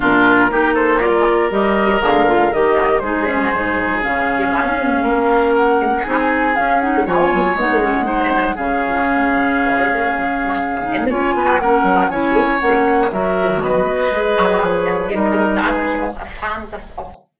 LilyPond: <<
  \new Staff \with { instrumentName = "flute" } { \time 4/4 \tempo 4 = 119 ais'4. c''8 d''4 dis''4 | f''4 dis''4 c''2 | f''2. fis''4 | gis''4 f''8 fis''8 gis''4 fis''4~ |
fis''4 f''2.~ | f''2 gis''4 fis''4 | gis''4 fis''4 e''4 dis''4~ | dis''4 cis''4 dis''4 b'4 | }
  \new Staff \with { instrumentName = "oboe" } { \time 4/4 f'4 g'8 a'8 ais'2~ | ais'2 gis'2~ | gis'2 ais'2 | gis'2 cis''2 |
c''4 gis'2.~ | gis'2 cis''8 b'8 ais'4 | cis''2 ais'4 b'4~ | b'2 ais'4 gis'4 | }
  \new Staff \with { instrumentName = "clarinet" } { \time 4/4 d'4 dis'4 f'4 g'4 | gis'8 f'8 g'4 dis'8 cis'8 dis'4 | cis'1 | dis'4 cis'8 dis'8 f'4 dis'8 cis'8 |
dis'4 cis'2.~ | cis'4. dis'8 f'4 cis'4 | e'4 cis'4 fis'2 | gis'2 dis'2 | }
  \new Staff \with { instrumentName = "bassoon" } { \time 4/4 ais,4 ais2 g4 | d4 dis4 gis4 gis,4 | cis4 cis'4 ais2 | c'4 cis'4 f8 fis8 gis4~ |
gis4 cis2.~ | cis2 cis'8 b8 ais8 fis8 | cis'4 ais4 fis4 b4 | gis8 fis8 f4 g4 gis4 | }
>>